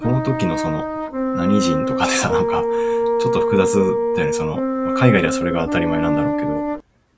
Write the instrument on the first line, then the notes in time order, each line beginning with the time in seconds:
bassoon
0.00 D#4
1.11 C4
2.27 A#3
4.52 C4
5.64 D4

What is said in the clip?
この時のその、何人とかってさ、なんか、ちょっと複雑だよね。その、まあ海外ではそれが当たり前なんだろうけど、